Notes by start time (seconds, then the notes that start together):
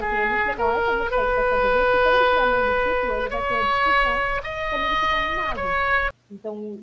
0.00 G#4
0.58 A#4
1.11 B4
3.30 C#5
4.43 D#5
5.56 C#5